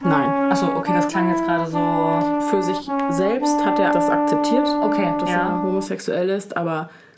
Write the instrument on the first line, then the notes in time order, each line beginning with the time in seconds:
saxophone
0.01 C#4
0.84 D4
1.10 E4
1.70 D4
2.83 C#4
3.37 D4